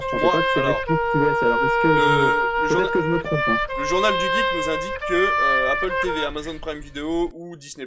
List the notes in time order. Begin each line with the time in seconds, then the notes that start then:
0.00 C5
0.87 A#4
3.24 D5
3.68 C5
5.00 D5
5.88 C5
6.05 A#4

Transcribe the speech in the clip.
Je pensais moi, pas que c'était alors, Netflix US. Alors, est-ce que le- je le journal- que je me trompe hein. Le journal du geek nous indique que euh, Apple TV, Amazon Prime Video ou Disney